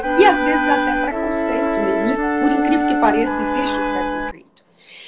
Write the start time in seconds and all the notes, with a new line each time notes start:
0.00 B3 D4 B4 G5
1.08 C#4 E4 A4 E5
2.14 D4 F#5
3.24 G#3 B4 G#5